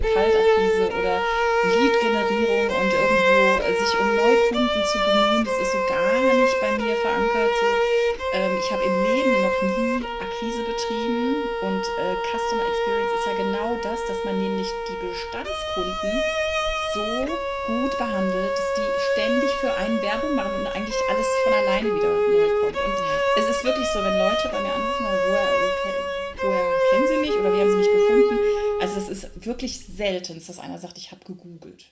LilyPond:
\new Staff \with { instrumentName = "violin" } { \time 4/4 \tempo 4 = 66 a'4 ais'2 c''4 | ais'4 d''4 c''4. ais'8~ | ais'4 c''2 ais'4~ | ais'1~ |
ais'4 dis''2 cis''4~ | cis''2. c''4 | gis'4 cis''4 dis''4 cis''4~ | cis''4 c''4 gis'2 | }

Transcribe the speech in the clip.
Kaltakquise oder Lead-Generierung und irgendwo sich um Neukunden zu bemühen, das ist so gar nicht bei mir verankert. So, ähm, ich habe im Leben noch nie Akquise betrieben und äh, Customer Experience ist ja genau das, dass man nämlich die Bestandskunden so gut behandelt, dass die ständig für einen Werbung machen und eigentlich alles von alleine wieder neu kommt. Und ja. es ist wirklich so, wenn Leute bei mir anrufen, woher, woher kennen sie mich oder wie haben sie mich gefunden? Also es ist wirklich selten, dass einer sagt, ich habe gegoogelt.